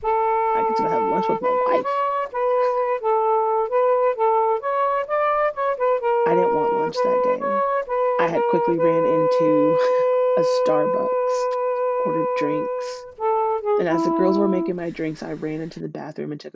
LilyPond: \new Staff \with { instrumentName = "saxophone" } { \time 4/4 \tempo 4 = 130 a'2. b'4 | cis''4 b'4. a'4. | b'4 a'4 cis''4 d''4 | cis''8 b'8 ais'2 b'4 |
cis''4 b'4 ais'4 b'4~ | b'1~ | b'1~ | b'8 a'4 gis'8 e'2 | }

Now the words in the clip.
I get to go have lunch with my wife. I didn't want lunch that day. I had quickly ran into a Starbucks, ordered drinks, and as the girls were making my drinks, I ran into the bathroom and took